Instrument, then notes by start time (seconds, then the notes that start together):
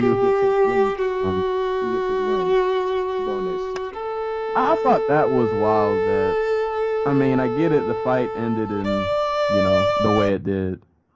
violin
0.00 G4
0.98 F#4
3.93 A4
8.84 D5